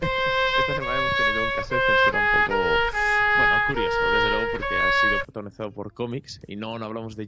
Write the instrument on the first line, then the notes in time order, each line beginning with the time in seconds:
oboe
0.01 C5
0.81 C#5
1.70 C5
2.12 G#4
2.49 A#4
2.93 G#4
3.75 A#4
4.61 C#5